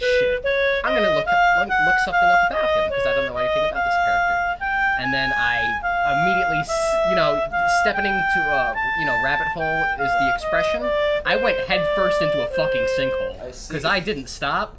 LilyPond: \new Staff \with { instrumentName = "clarinet" } { \time 4/4 \tempo 4 = 144 b'4 cis''4 dis''4 f''4 | fis''4 f''4 dis''4 cis''4 | dis''4 f''2 g''4 | gis''2 f''2 |
e''2 f''4 g''4~ | g''4 a''2 g''4 | f''4 dis''4 d''4 c''4 | d''2 c''2 | }